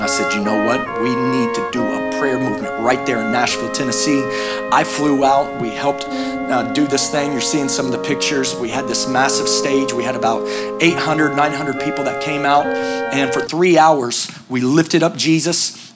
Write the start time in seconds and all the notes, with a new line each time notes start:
0.00 C#4 G#4 F5
0.44 C4 D#4 D#5
0.85 A#3 F4 A#4 C#5
1.72 C4 D#4 G#4 D#5
2.58 C#4 F5
3.47 G#3 C4 D#5
5.22 C#4 F5
6.09 C4
6.94 A#3 A#4
7.81 F#3 D#5
8.68 G#3 C4 G#4
10.85 C#3 C#4 F5
11.72 C#4 G#4 C#5
12.59 C4 A#4 G5
13.03 A#3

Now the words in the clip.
I said, You know what? We need to do a prayer movement right there in Nashville, Tennessee. I flew out. We helped uh, do this thing. You're seeing some of the pictures. We had this massive stage. We had about 800, 900 people that came out. And for three hours, we lifted up Jesus.